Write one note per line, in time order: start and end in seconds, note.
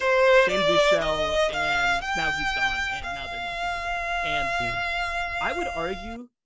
0.00 0.48 C5
0.48 0.99 D5
1.01 1.51 D#5
1.53 2.01 F5
2.01 3.02 G5
3.03 6.17 F5